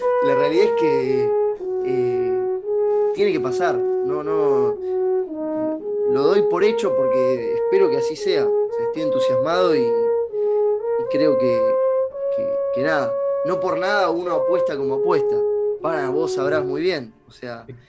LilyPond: \new Staff \with { instrumentName = "horn" } { \time 4/4 \tempo 4 = 114 b'4 ais'4 gis'4 fis'4~ | fis'4 gis'4 fis'2 | gis'4 fis'4 dis'4 gis'4~ | gis'8 ais'8 c''4 ais'4. gis'8~ |
gis'8 ais'8 c''4 ais'4. gis'8~ | gis'8 ais'8 c''2 cis''4~ | cis''2. c''4 | gis'2 fis'2 | }